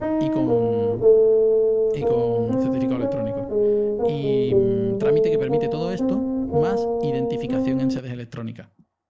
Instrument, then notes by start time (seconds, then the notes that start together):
tuba
0.00 D#4
0.47 A#3
1.00 A3
2.01 A#3
2.48 C4
3.00 C#4
3.49 G#3
3.98 A#3
4.22 G#3
4.50 G3
5.00 A3
5.49 A#3
5.98 C4
6.52 A#3
7.47 C4